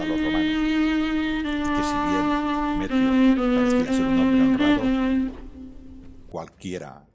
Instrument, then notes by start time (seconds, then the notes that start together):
viola
0.00 D#4
1.44 D4
2.90 C4
3.36 B3
3.86 C4
4.58 D4
4.79 C4